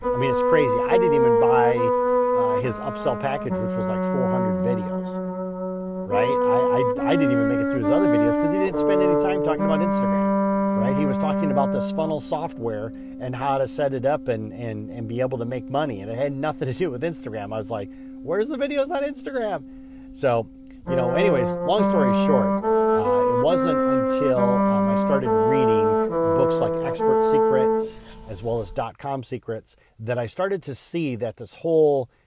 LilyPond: \new Staff \with { instrumentName = "bassoon" } { \time 4/4 \tempo 4 = 69 b4 ais4 b4 gis4 | fis2. b4 | cis'4 d'4 d4 g4~ | g2 c'2~ |
c'1~ | c'1 | f4 g4 a8 b8 c'4 | g4 a4 e4 a4 | }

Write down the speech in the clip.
I mean, it's crazy. I didn't even buy uh, his upsell package, which was like 400 videos, right? I, I, I didn't even make it through his other videos because he didn't spend any time talking about Instagram, right? He was talking about this funnel software and how to set it up and, and, and be able to make money. And it had nothing to do with Instagram. I was like, where's the videos on Instagram? So, you know, anyways, long story short, uh, it wasn't until um, I started reading books like Expert Secrets as well as dot com secrets that I started to see that this whole